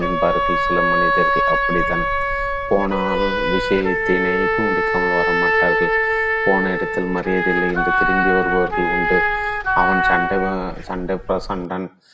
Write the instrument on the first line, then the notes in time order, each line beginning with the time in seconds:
oboe
0.00 C#5
2.89 B4
3.84 A4
7.24 G#4
7.75 F#4
8.70 G#4
9.64 F#4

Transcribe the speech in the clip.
என்பார்கள் சில மனிதர்கள். அப்படித்தான். போனால் விஷயத்தினை முடிக்காமல் வர மாட்டார்கள். போன இடத்தில் மரியாதை இல்லை என்று திரும்பி வருபவர்கள் உண்டு. அவன் சண்டை சண்டை பிரசண்டன்